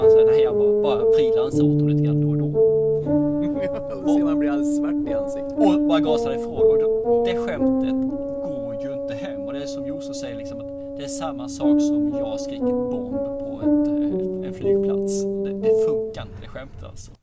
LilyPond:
\new Staff \with { instrumentName = "tuba" } { \time 4/4 \tempo 4 = 119 a4 gis4 a4 d4~ | d4 a4 d'4 cis'4 | d'2 cis'4 d'4 | ais4 a4 ais4 c'4 |
cis'1~ | cis'2. d'4 | cis'4 b4 cis'4 d'4 | fis4 g2 a4 | }